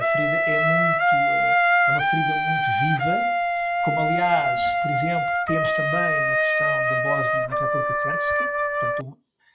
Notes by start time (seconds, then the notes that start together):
0.00 E5
0.99 F5
1.99 G5
2.99 F5
5.47 D#5
7.50 D5